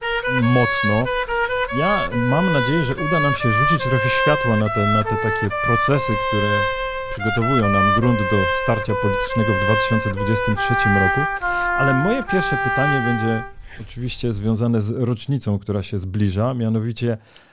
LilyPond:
\new Staff \with { instrumentName = "oboe" } { \time 4/4 \tempo 4 = 142 ais'8 b'8 cis''4. b'8 ais'8 b'8 | cis''4 b'2 cis''4 | d''4 c''2 e''4 | a'4 d''4 c''2~ |
c''4 f''8 e''8 d''4 c''4~ | c''4 b'4 c''2 | b'4 g'2 f'4~ | f'4 g'2. | }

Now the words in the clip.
mocno. Ja mam nadzieję, że uda nam się rzucić trochę światła na te, na te takie procesy, które przygotowują nam grunt do starcia politycznego w 2023 roku. Ale moje pierwsze pytanie będzie oczywiście związane z rocznicą, która się zbliża, mianowicie